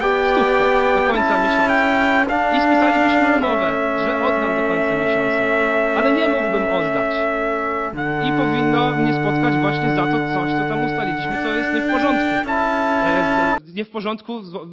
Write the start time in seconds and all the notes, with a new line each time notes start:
0.00 B3 G4 D5 G5
1.12 C#4 E4 A4 A5
1.68 G5
2.27 D4 F5
3.41 A3 C#4 E5
7.92 D3 D4 F#5
11.31 D4
11.87 G5
12.44 C#4 E4 A5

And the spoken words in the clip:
stówkę do końca miesiąca i spisalibyśmy umowę, że oddam do końca miesiąca, ale nie mógłbym oddać. I powinno mnie spotkać właśnie za to coś, co tam ustaliliśmy, co jest nie w porządku. E, nie w porządku